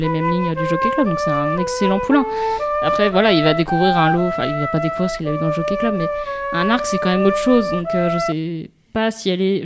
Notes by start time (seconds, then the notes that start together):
0.02 B4
0.55 C5
1.04 D5
1.56 B4
2.09 A4
2.58 D5
3.11 E5
3.67 G5
4.16 E5
5.24 D5
6.25 C#5
6.77 D5
7.84 E5